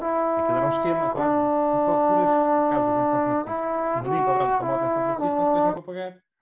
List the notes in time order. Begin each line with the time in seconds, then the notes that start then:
0.00 E4
1.17 D4
3.46 E4
4.04 F#4
4.62 E4
5.18 D4